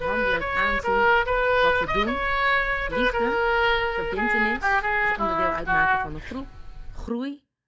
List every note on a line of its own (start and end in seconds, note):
0.00 0.40 B4
0.40 0.82 C#5
0.83 1.25 A#4
1.25 1.87 B4
1.87 2.06 D#5
2.06 2.90 C#5
2.91 3.12 B4
3.12 4.16 A#4
4.16 4.58 G#4
4.61 4.82 G4
4.82 5.18 G#4
5.18 5.60 E4
5.66 6.08 F#4